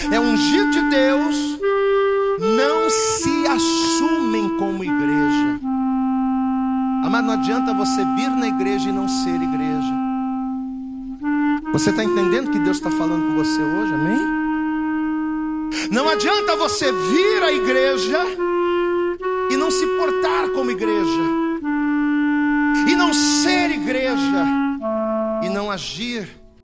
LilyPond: \new Staff \with { instrumentName = "clarinet" } { \time 4/4 \tempo 4 = 75 d'2 g'4 a'4 | e'2 d'4 c'4~ | c'1~ | c'2 d'8 dis'8 f'8 d'8 |
dis'1 | gis'4 fis'2 f'4 | fis'2 e'4 d'4~ | d'2 cis'4 a4 | }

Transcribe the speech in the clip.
é ungido de Deus, não se assumem como igreja. Amado, não adianta você vir na igreja e não ser igreja. Você está entendendo que Deus está falando com você hoje? Amém? Não adianta você vir à igreja e não se portar como igreja, e não ser igreja, e não agir